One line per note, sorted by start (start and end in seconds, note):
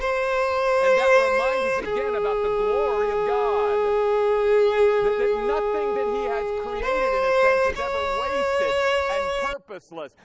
0.00 1.82 C5
1.84 6.82 G#4
6.82 7.73 C5
7.75 9.53 C#5